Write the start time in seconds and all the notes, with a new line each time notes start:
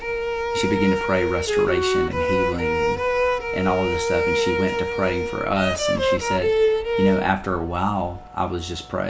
0.00 A#4
1.46 G#4
1.68 F#4
2.11 B4
2.58 A#4
2.97 B4
3.40 A#4
5.56 D#5
5.77 D5
5.97 C5
6.19 A#4
6.41 A4
6.84 A#4